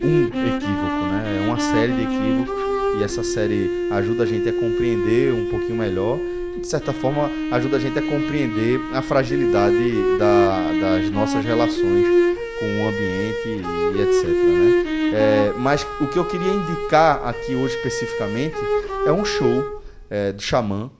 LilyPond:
\new Staff \with { instrumentName = "viola" } { \time 4/4 \tempo 4 = 97 f'8 c'8 d'4 dis'8 d'8 c'4 | g'4 f'2.~ | f'2. dis'4~ | dis'2. f'4 |
fis'8 f'8 dis'4 cis'8 dis'8 f'4 | ais'2 gis'8 fis'8 f'4 | dis'8 cis'8 gis'2. | ais'2 gis'8 g'8 gis'4 | }